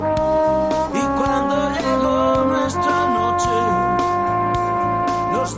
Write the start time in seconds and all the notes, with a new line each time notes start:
0.00 D#4
0.89 C#4
1.80 C4
2.72 F4